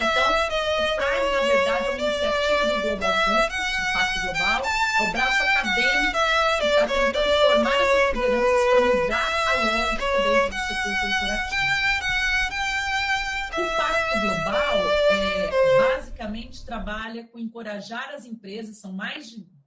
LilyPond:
\new Staff \with { instrumentName = "violin" } { \time 4/4 \tempo 4 = 120 e''4 dis''4 cis''2 | d''2 e''4 fis''4~ | fis''8. g''8 a''4 g''4 fis''8.~ | fis''16 e''4 d''8 cis''8 d''4 cis''8.~ |
cis''16 b'2 e''4.~ e''16 | cis''4 fis''2 g''4 | fis''4 g''2 e''4~ | e''4 d''2 c''4 | }